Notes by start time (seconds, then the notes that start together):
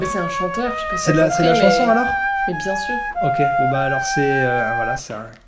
0.00 C#5
0.62 D#5
1.28 F5
1.87 G5
2.50 G#5
3.14 F5
3.72 G5